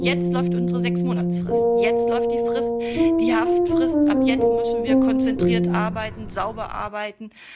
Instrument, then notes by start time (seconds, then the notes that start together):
tuba
0.00 F3
1.49 A#3
2.95 E4
3.44 F4
3.69 E4
3.91 D4
4.12 C4
4.38 A#3
4.87 C4
5.39 F3